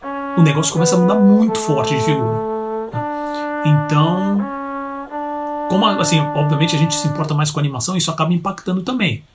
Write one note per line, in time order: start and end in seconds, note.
0.02 0.74 C#4
0.74 1.45 B3
1.45 2.92 A3
2.92 4.38 D4
4.39 5.09 C#4
5.09 7.28 D4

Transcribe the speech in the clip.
o negócio começa a mudar muito forte de figura. Né? Então. Como, assim, obviamente a gente se importa mais com animação, isso acaba impactando também.